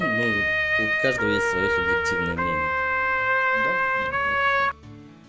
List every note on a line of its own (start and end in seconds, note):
0.00 1.18 D#5
1.18 2.35 A#4
2.37 4.11 C5
4.11 4.70 C#5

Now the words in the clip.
Ну, у каждого есть свое субъективное мнение. Да, да.